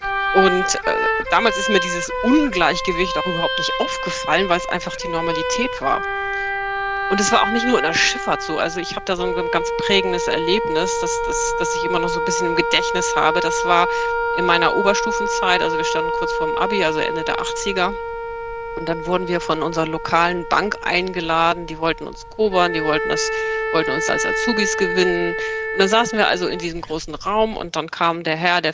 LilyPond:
\new Staff \with { instrumentName = "oboe" } { \time 4/4 \tempo 4 = 72 g'4 a'8 c''4 b'8 c''4~ | c''2 b'4 g'4~ | g'2. ais'4~ | ais'1~ |
ais'1~ | ais'1~ | ais'2. a'4~ | a'1 | }